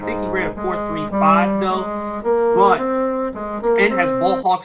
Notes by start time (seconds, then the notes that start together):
0.00 G#2
0.56 G#3
1.10 G3
1.69 G#3
2.23 A#3
2.76 C4
3.34 G#3
3.61 A#3
3.89 C4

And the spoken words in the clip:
think he ran a 4.35 though, but and has ball hawk